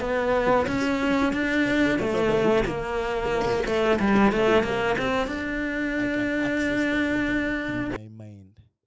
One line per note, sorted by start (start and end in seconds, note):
0.00 0.66 B3
0.67 1.32 C#4
1.32 1.98 D4
1.98 2.64 A3
2.64 3.63 A#3
3.65 3.98 A3
3.99 4.32 G3
4.32 4.63 A3
4.63 4.96 A#3
4.98 5.27 C4
5.27 7.90 D4